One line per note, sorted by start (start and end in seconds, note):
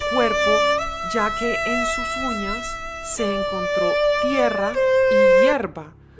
0.00 0.78 D5
0.78 3.15 E5
3.18 4.74 D5
4.74 5.53 C5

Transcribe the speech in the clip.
cuerpo, ya que en sus uñas se encontró tierra y hierba